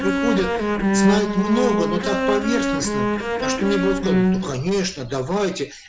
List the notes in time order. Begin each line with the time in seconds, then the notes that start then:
0.00 C#4
0.39 A#3
0.59 G#3
0.81 G3
1.20 G#3
2.02 C4
2.42 C#4
2.83 G#3
3.20 A#3
3.40 C4
3.61 C#4
4.02 F#3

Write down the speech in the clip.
приходят, знают много, но так поверхностно. На что мне было сказано, да, конечно, давайте,